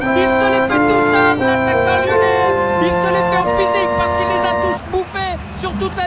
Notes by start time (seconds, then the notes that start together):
0.00 C4 E4 C5 G5
0.68 D4 F4 A4 F5
1.38 C4 E4 C5 G5
1.71 A#3
2.06 A3 F4 A5
2.44 G3
2.76 F3
3.43 A#3 D5 A#5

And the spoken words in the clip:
Il se les fait tout seul l'attaquant lyonnais. Il se les fait au physique parce qu'il les a tous bouffés sur toute la